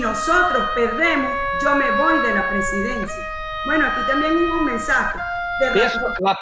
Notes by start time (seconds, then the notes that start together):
0.00 D#5
1.02 C#5
3.07 D#5
5.16 F5